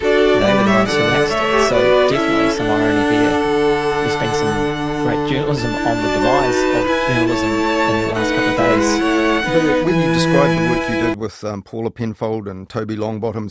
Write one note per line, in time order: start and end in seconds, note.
0.00 0.42 D4
0.00 0.43 F#4
0.00 0.40 A4
0.00 0.66 D5
0.42 0.85 G3
0.42 0.86 G4
0.42 0.63 B4
0.66 0.85 C#5
0.66 0.85 E5
0.85 1.29 D3
0.85 1.51 A4
0.85 1.28 D5
0.85 1.28 F#5
1.28 1.68 A3
1.28 1.70 C#5
1.28 1.72 E5
1.51 1.70 G4
1.68 2.10 B3
1.68 2.13 F#4
1.68 2.13 B4
1.68 2.12 D5
2.12 2.56 C#4
2.12 2.56 E4
2.12 5.99 A4
2.12 2.55 E5
2.56 5.75 D4
2.56 3.43 D4
2.56 5.56 F#5
3.44 5.58 D3
5.56 6.43 D4
5.56 6.84 A5
5.75 5.97 E4
5.99 6.84 F#4
5.99 6.20 D5
6.20 6.41 C5
6.41 6.86 D#4
6.41 7.26 B4
6.84 8.13 E4
6.84 7.25 E4
6.84 7.26 G#5
7.25 8.53 A3
7.25 8.14 C#5
7.25 8.12 A5
8.15 8.56 D#4
8.15 8.99 B4
8.15 8.57 F#5
8.56 9.00 G#3
8.56 9.42 E4
8.56 8.78 E5
8.78 9.85 F#5
8.99 9.43 A3
8.99 9.42 C#5
9.43 9.86 B3
9.43 9.86 D#4
9.43 11.14 B4
9.86 10.73 E3
9.86 11.14 E4
9.86 11.14 G#5
10.73 11.14 E4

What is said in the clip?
they were the ones who axed it. So definitely some irony there. There's been some great journalism on the demise of journalism in the last couple of days. The when you describe the work you did with um, Paula Penfold and Toby Longbottom,